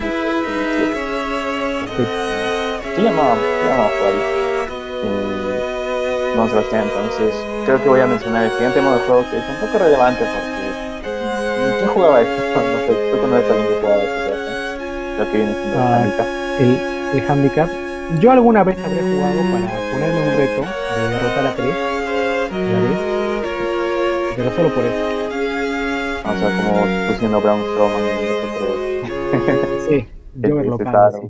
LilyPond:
<<
  \new Staff \with { instrumentName = "violin" } { \time 4/4 \tempo 4 = 64 e''2 fis''4 e''4~ | e''4 dis''2.~ | dis''16 e''8 fis''4 gis''2 fis''16~ | fis''8. f''4 dis''4 f''8 fis''8 gis''16~ |
gis''1 | ais''4 gis''4 fis''4 f''4 | dis''4 cis''4 dis''4 f''4 | fis''8 f''8 dis''2 cis''4 | }
  \new Staff \with { instrumentName = "violin" } { \time 4/4 b'4 cis''4 dis''4 cis''4~ | cis''4 b'2.~ | b'8. cis''4 dis''2 c''16~ | c''8. cis''4 c''4 cis''4~ cis''16~ |
cis''1~ | cis''4 c''4 cis''8 dis''8 cis''8 c''8 | ais'2 gis'2 | ais'4 c''2 gis'4 | }
  \new Staff \with { instrumentName = "viola" } { \time 4/4 gis'2 a'4 gis'4 | g'4 fis'2~ fis'8. gis'16~ | gis'8. fis'4 dis'2 gis'16~ | gis'2.~ gis'8. f'16~ |
f'1 | fis'8 f'8 dis'4 ais'4 gis'4 | fis'4 f'4 dis'4 cis'4~ | cis'4 gis'4. fis'8 f'4 | }
  \new Staff \with { instrumentName = "cello" } { \time 4/4 e'8 dis'8 cis'4 c'4 cis'8 b8 | ais4 b2 ais8. gis16~ | gis8. ais4 c'2 gis16~ | gis8. cis'4 gis4 cis'4~ cis'16~ |
cis'1 | fis4 gis4 ais8 c'8 cis'4 | fis8 gis8 ais4 c'4 cis'4 | fis4 gis2 cis4 | }
>>